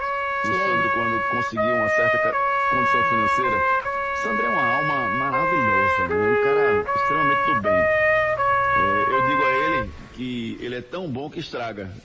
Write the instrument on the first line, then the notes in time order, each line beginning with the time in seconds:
trumpet
0.00 C#5
1.56 D#5
2.32 C#5
3.43 C5
3.84 C#5
5.32 C5
6.09 G#4
6.86 C#5
7.64 D#5
8.37 C#5
9.11 C5